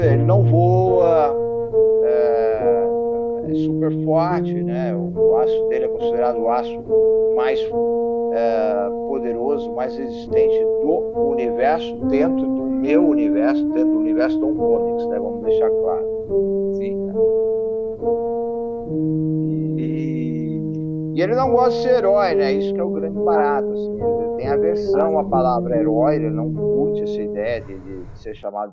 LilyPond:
\new Staff \with { instrumentName = "tuba" } { \time 4/4 \tempo 4 = 70 ais,4 ais4 a4 ais4 | dis4 f4 a4 ais4 | a4 ais2. | a4 ais4 c'4 d'4 |
dis'4 ais4 a4 g4 | a4 ais4 dis2~ | dis4 ais4 g4 gis4 | ais8 gis8 g8 f8 dis4 gis4 | }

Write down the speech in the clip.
dele. Ele não voa, é, é, super forte, né? O aço dele é considerado o aço mais é, poderoso, mais resistente do universo, dentro do meu universo, dentro do universo Don Comics, né? Vamos deixar claro. Sim. Né? E... e... E ele não gosta de ser herói, né? Isso que é o grande barato, assim. Ele, tem aversão ah, à palavra herói, ele não curte essa ideia de, de, de ser chamado